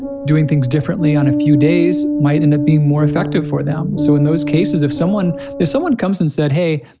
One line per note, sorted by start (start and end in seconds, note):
0.00 0.97 C#4
0.97 2.94 D4
2.94 3.92 D3
3.96 4.94 D4
4.95 5.93 C#4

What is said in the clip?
doing things differently on a few days might end up being more effective for them. So in those cases, if someone if someone comes and said, "Hey,